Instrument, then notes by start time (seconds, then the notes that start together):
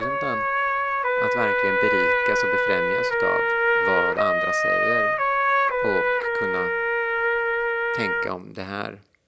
trumpet
0.00 C#5
1.03 B4
3.10 A#4
4.16 D#5
5.18 C#5
5.70 B4
6.23 A#4